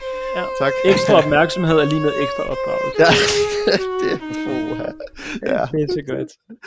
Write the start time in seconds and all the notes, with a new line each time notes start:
0.00 C5
1.66 C#5
2.52 C5
2.94 G#4
3.77 F#4
4.19 D#4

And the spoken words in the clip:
Ja. Tak. Ekstra opmærksomhed er lige med ekstra opdragelse. Ja, det er ja. Det er så godt.